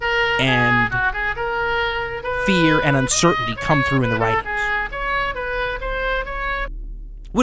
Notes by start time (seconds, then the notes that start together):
0.00 A#4
0.46 G#4
0.90 F#4
1.13 G#4
1.36 A#4
2.23 B4
3.10 D#5
3.56 C#5
4.02 B4
4.19 A4
4.44 G#4
4.91 C#5
5.34 B4
5.81 C5
6.25 C#5